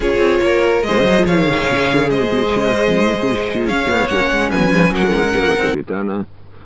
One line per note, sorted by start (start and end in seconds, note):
0.00 0.18 C#4
0.00 0.85 F4
0.00 0.41 G#4
0.00 0.83 C#5
0.18 0.39 C4
0.41 0.82 A#3
0.41 0.86 A#4
0.82 1.02 G#3
0.82 4.09 G#4
0.82 1.25 C5
0.82 1.24 D#5
1.02 1.23 F#3
1.25 1.44 F3
1.25 2.09 C#5
1.25 2.10 F5
1.44 1.65 D#3
1.68 2.10 C#3
2.10 3.65 G#3
2.10 3.67 C5
2.10 3.67 D#5
3.65 3.86 C#4
3.65 4.51 C#5
3.65 4.07 F5
3.89 4.09 B3
4.07 4.30 A#3
4.07 5.56 C#4
4.07 4.49 F#5
4.31 4.52 G#3
4.51 4.70 F#3
4.51 4.93 B4
4.51 4.93 G#5
4.70 4.90 F3
4.90 5.11 F#3
4.90 5.74 A#4
4.90 5.74 F#5
5.13 5.34 G#3
5.35 5.56 A#3
5.57 5.74 C4
5.57 5.74 D#4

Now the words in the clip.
Василий, ощущая на плечах гнетущую тяжесть обмякшего тела капитана,